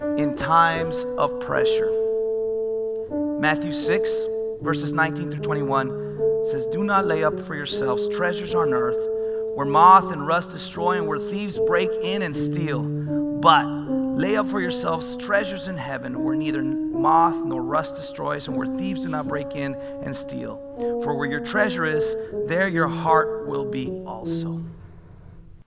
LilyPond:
\new Staff \with { instrumentName = "tuba" } { \time 4/4 \tempo 4 = 78 d'8 cis'8 b4 a2 | d'4 a4 d4 gis4 | a4 gis8 fis8 gis4 a4~ | a8 gis8 fis4 gis4 a4 |
d4 d'4 c'4 b4 | cis'4 dis'4 e'4 cis'4 | c'4 cis'2 ais4 | b8 a8 gis8 e8 a8 gis8 fis8 e8 | }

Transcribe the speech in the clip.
in times of pressure. Matthew 6, verses 19 through 21 says, Do not lay up for yourselves treasures on earth where moth and rust destroy and where thieves break in and steal, but lay up for yourselves treasures in heaven where neither moth nor rust destroys and where thieves do not break in and steal. For where your treasure is, there your heart will be also.